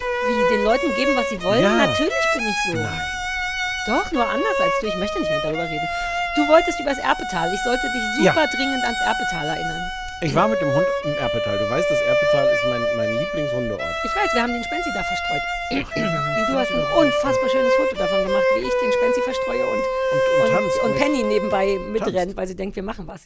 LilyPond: \new Staff \with { instrumentName = "violin" } { \time 4/4 \tempo 4 = 87 b'4 cis''4 dis''4 e''8 gis''8 | fis''2 cis''4 dis''4 | f''2 fis''2~ | fis''2. cis''4 |
d''1 | e''4 f''2 e''4 | d''4 c''4 d''8 c''8 b'4 | c''1 | }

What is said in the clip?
Wie den Leuten geben, was sie wollen? Ja. Natürlich bin ich so. Nein. Doch, nur anders als du. Ich möchte nicht mehr darüber reden. Du wolltest übers Erpetal. Ich sollte dich super Ja. dringend ans Erpetal erinnern. Ich war mit dem Hund im Erpetal. Du weißt, das Erpetal ist mein, mein Lieblingshundeort. Ich weiß, wir haben den Spenzi da verstreut. Ach, ja, wir haben den Und du hast ein unfassbar schönes Foto davon gemacht, wie ich den Spenzi verstreue und, Und- und und mit- Penny nebenbei mitrennt, weil sie denkt, wir machen was.